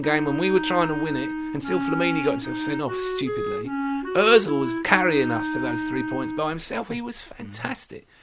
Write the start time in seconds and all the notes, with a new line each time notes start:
0.00 D#4
1.61 C#4
2.41 D#4
2.85 F#4
3.24 G#4
3.64 C#4
4.02 F#4
4.44 E4
4.87 D#4